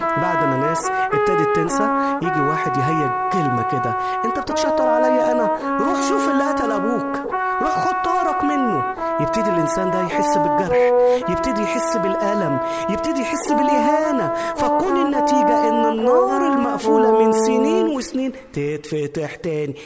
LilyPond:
\new Staff \with { instrumentName = "trombone" } { \time 4/4 \tempo 4 = 107 e'4. fis'8 gis'4 cis'4 | fis'1 | dis'2 cis'2~ | cis'4 fis'2. |
e'2 d'4 b4 | e'1 | d'4 e'4 d'8 cis'8 d'4~ | d'8 b8 cis'4 a2 | }